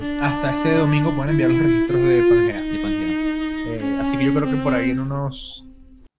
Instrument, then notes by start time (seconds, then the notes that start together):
viola
0.00 D4
1.27 E4
1.88 F4
2.50 D#4
3.80 C#4
4.43 C4